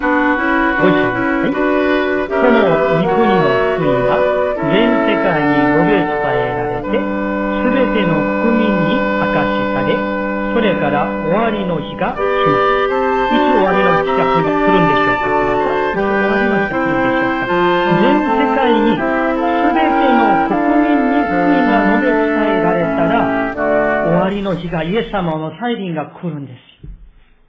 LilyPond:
<<
  \new Staff \with { instrumentName = "flute" } { \time 4/4 \tempo 4 = 79 b'2. e''4 | fis''8 e''8 d''4 e''4 fis''4~ | fis''4 g''2.~ | g''1~ |
g''4 a''4 g''8 ais''8 a''4~ | a''4 g''2 a''4~ | a''4 e''8 f''8 g''4 f''4~ | f''4 e''2 d''4 | }
  \new Staff \with { instrumentName = "oboe" } { \time 4/4 fis'2 b'4 ais'8 b'8 | cis''4 b'4 a'2~ | a'4 b'2.~ | b'1 |
d''4 c''4 d''8 e''8 d''4~ | d''8 c''8 b'4 c''2~ | c''4 g'8 a'8 ais'4 a'4~ | a'2~ a'8 g'8 fis'4 | }
  \new Staff \with { instrumentName = "clarinet" } { \time 4/4 d'8 e'8 fis'8 e'8 fis'4 g'4 | fis'2 e'4 d'4~ | d'1~ | d'1 |
g'4. fis'8 g'2 | fis'4 g'4 e'4 f'4 | c'8 d'8 e'2. | d'2 cis'4 a4 | }
  \new Staff \with { instrumentName = "bassoon" } { \time 4/4 b8 cis'8 d'8 cis'8 d'4 cis'8 b8 | ais4 b4 cis'4 d'4 | d4 g2.~ | g1 |
b4 c'8 d'8 b8 c'8 d'4 | d4 g4 c'4 f8 g8 | a8 ais8 c'4 cis'4 d'4 | f8 g8 a4 a,4 d4 | }
>>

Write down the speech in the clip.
ご一緒に。はい。この御国の福音は、全世界に述べ伝えられて、すべての国民に明かしされ、それから終わりの日が来ます。いつ終わりの日が来るんでしょうか皆さん。いつ終わりの日が来るんでしょうか全世界にすべての国民に福音が述べ伝えられたら、終わりの日がイエス様の再臨が来るんです。